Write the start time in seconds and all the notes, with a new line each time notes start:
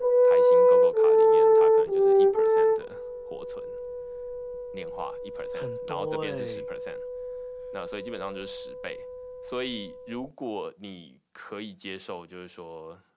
0.00 B4
0.93 A4
1.87 G4
2.34 A4
2.80 B4